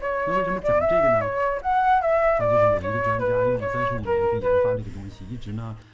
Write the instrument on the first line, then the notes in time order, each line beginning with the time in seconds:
flute
0.00 C#5
0.63 D5
0.80 E5
1.20 C#5
1.61 F#5
2.01 E5
2.40 D5
2.82 C#5
3.19 B4
3.60 C#5
4.05 A#4
4.41 B4